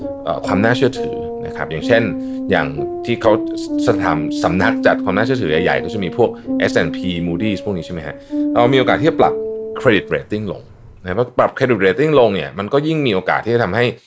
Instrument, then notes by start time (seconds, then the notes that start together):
tuba
0.00 C#4
0.44 C4
0.95 A#3
1.80 C4
2.77 F4
3.21 E4
3.67 D4
4.59 C4
5.51 A#3
6.47 C4
7.38 C#4
8.29 D4
9.20 A3